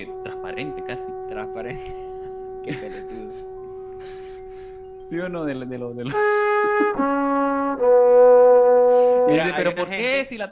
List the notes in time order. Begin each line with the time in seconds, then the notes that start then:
0.00 F#4
6.12 G#4
6.97 C#4
7.77 B3